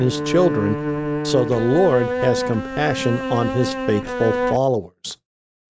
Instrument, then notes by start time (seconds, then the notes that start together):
cello
0.00 D3
1.54 B3
2.53 C4
4.05 B3